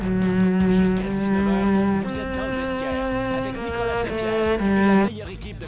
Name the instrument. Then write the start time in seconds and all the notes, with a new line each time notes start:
cello
0.00 F#3
1.02 G3
2.03 C4
3.54 A#3
4.09 A3
4.59 G3